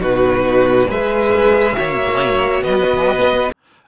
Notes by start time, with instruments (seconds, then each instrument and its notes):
0.00 cello B2, viola D#4, violin F#4 B4
0.86 cello G#3, viola G#4, violin B4 E5
1.73 cello A#3, viola F#4, violin C#5
2.62 cello B3, violin B4 D#5